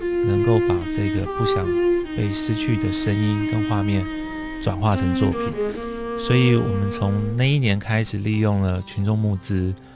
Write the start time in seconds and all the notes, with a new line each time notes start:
0.00 F4
0.81 D#4
1.24 G4
1.64 F4
2.04 D#4
4.92 C4
5.32 A#3
5.53 G#3
5.75 A#3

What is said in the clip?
能够把这个不想。被失去的声音跟画面转化成作品，所以我们从那一年开始利用了群众募资，